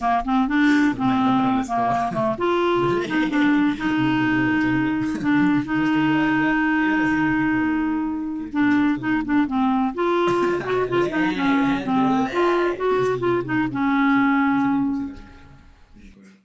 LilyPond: \new Staff \with { instrumentName = "clarinet" } { \time 4/4 \tempo 4 = 127 ais8 c'8 d'4 c'4. ais8~ | ais8 a8 f'4. dis'8 d'4 | dis'2. d'4 | dis'1~ |
dis'2 d'4 dis'8 d'8 | c'4 f'4. fis'8 f'8 dis'8 | cis'4 c'4 f'4 fis'4 | f'8 dis'8 cis'2. | }